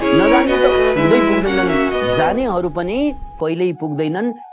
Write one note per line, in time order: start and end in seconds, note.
0.00 0.47 C#4
0.00 0.46 E4
0.00 0.24 G#4
0.00 0.46 C#5
0.24 0.46 A#4
0.46 0.71 B3
0.46 0.94 F#4
0.46 1.42 B4
0.46 0.94 D#5
0.76 0.95 A3
0.95 1.43 G#3
0.95 1.45 E4
0.95 1.44 E5
1.44 1.92 A#3
1.44 1.92 C#4
1.44 2.40 F#4
1.44 1.68 F#5
1.68 1.90 E5
1.90 2.40 B3
1.90 2.38 D#5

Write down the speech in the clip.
नजाने त पुग्दै पुग्दैनन्। जानेहरू पनि कहिल्यै पुग्दैनन्